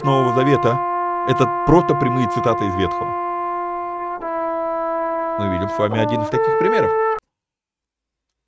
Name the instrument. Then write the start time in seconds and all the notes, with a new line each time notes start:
trombone
0.00 F4
4.20 E4
5.94 D4
6.32 A4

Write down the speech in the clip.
Нового Завета— это просто прямые цитаты из Ветхого. Мы видим с вами один из таких примеров.